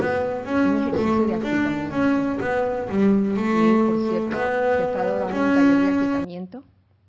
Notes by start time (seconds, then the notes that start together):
0.00 B3
0.45 C#4
0.96 A3
1.43 D4
1.90 C#4
2.40 B3
2.89 G3
3.36 A3
4.33 B3
5.31 C#4